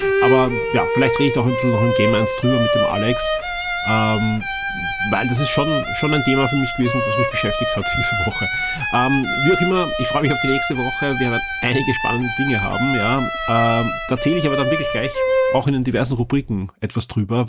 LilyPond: \new Staff \with { instrumentName = "violin" } { \time 4/4 \tempo 4 = 123 g'4 ais'2 c''4~ | c''4 d''4 dis''4 f''4~ | f''4 g''2 dis''4 | f''2 cis''4 dis''4 |
f''4 fis''4 gis''4 f''4 | dis''4 f''4 g''2 | a''4 g''4 f''4 e''4~ | e''4 d''2 c''4 | }